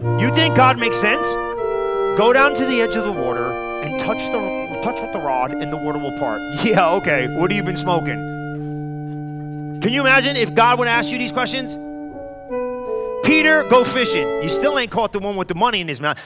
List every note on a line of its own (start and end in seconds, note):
0.00 0.78 A#2
0.00 0.76 D4
0.00 0.78 F4
0.00 0.77 A#4
0.76 1.56 A#3
0.76 1.54 F4
0.76 2.33 A#4
0.76 1.55 D5
1.56 1.94 A3
1.56 2.35 G4
1.56 2.34 E5
1.94 2.32 G3
2.32 3.10 A3
2.32 3.91 F4
2.32 3.11 C5
2.32 3.11 F5
3.11 3.88 A#3
3.11 3.90 D5
3.11 5.45 G5
3.88 4.66 C4
3.88 4.70 D#4
3.88 4.68 C5
4.68 5.45 C#4
4.68 5.46 E4
4.68 5.06 A#4
5.06 12.47 A4
5.45 7.01 D4
5.45 14.03 D4
5.45 8.58 F5
7.02 10.92 D3
8.58 13.24 F#5
10.93 12.09 D4
12.12 12.49 C#4
12.47 12.85 B3
12.47 14.03 B4
12.85 13.24 A3
13.24 14.01 G3
13.24 14.80 E5
14.01 14.79 A3
14.01 14.82 C#4
14.01 14.44 A4
14.44 14.82 G4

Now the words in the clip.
You think God makes sense? Go down to the edge of the water and touch the touch with the rod, and the water will part. Yeah, okay. What have you been smoking? Can you imagine if God would ask you these questions? Peter, go fishing. You still ain't caught the one with the money in his mouth.